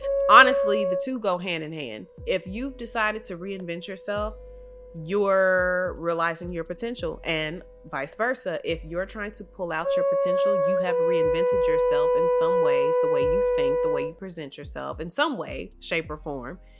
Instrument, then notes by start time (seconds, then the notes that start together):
horn
0.00 C#5
1.09 B4
9.81 C#5
10.86 B4